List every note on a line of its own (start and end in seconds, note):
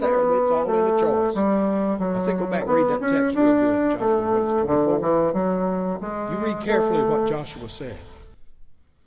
0.00 0.66 B3
0.66 1.33 A3
1.34 1.98 G3
1.98 2.65 F#3
2.66 2.99 B3
3.00 3.33 C#4
3.34 3.99 D4
3.99 4.65 A3
4.66 4.99 D3
5.01 5.33 E3
5.33 6.00 F#3
6.00 6.67 G#3
6.67 7.34 A3